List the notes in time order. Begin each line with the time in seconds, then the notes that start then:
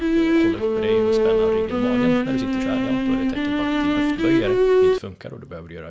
0.00 E4
0.58 A3
1.70 B3
2.24 C4
3.35 D4
4.18 E4
4.43 F#4